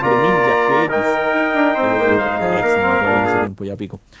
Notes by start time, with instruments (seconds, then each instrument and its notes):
0.00 bassoon A#3, trombone F4, trumpet D5 A#5
0.88 bassoon D#3, trombone D#4, trumpet A#4 G5
1.33 bassoon D#4
1.54 bassoon D4
1.74 bassoon C4, trumpet C5
1.97 bassoon A#3
2.18 bassoon G#3, trumpet F5
2.39 bassoon F3, trumpet G#4
2.61 bassoon A#3, trumpet A#4
2.81 trombone C4
3.05 bassoon A#2, trombone D4
3.25 trumpet G#4